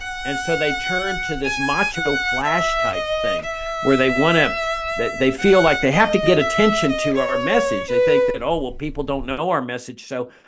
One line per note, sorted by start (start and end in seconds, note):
0.00 1.43 F#5
1.43 1.93 G#5
1.93 2.43 F#5
2.44 2.92 E5
2.92 3.42 D#5
3.43 5.37 E5
5.37 5.87 F#5
5.92 6.39 D#5
6.39 6.88 E5
6.88 7.13 D#5
7.15 7.88 C#5
7.88 8.37 B4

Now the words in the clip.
and so they turn to this macho flash type thing where they want to that they feel like they have to get attention to our message they think that oh well people don't know our message so